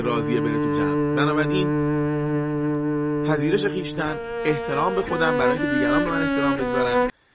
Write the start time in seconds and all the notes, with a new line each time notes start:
0.00 D3
4.05 A#3
5.08 B3
5.57 D4
6.08 C#4
6.58 B3